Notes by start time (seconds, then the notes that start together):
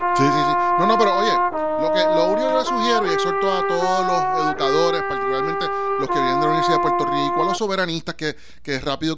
0.00 F4
1.52 D#4
2.65 F4
3.06 G4
3.80 F#4
4.57 G4
6.08 F4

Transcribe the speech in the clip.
Sí, sí, sí. No, no, pero oye, lo que lo único que yo le sugiero y exhorto a todos los educadores, particularmente los que vienen de la Universidad de Puerto Rico, a los soberanistas que, que rápido